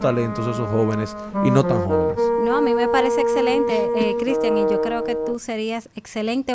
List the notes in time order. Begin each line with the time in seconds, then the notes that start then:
0.00 G#3
1.32 G3
1.60 F3
1.87 D#3
2.15 A#3
4.26 D#3